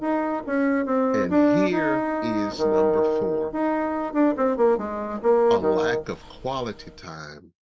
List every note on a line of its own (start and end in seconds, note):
0.00 0.42 D#4
0.46 0.85 C#4
0.85 1.28 C4
1.29 1.71 D4
1.71 2.55 D#4
2.57 3.52 D#3
3.52 4.13 D#4
4.13 4.34 D4
4.37 4.56 C4
4.56 4.77 A#3
4.77 5.20 G#3
5.22 5.60 A#3
5.60 6.02 D#3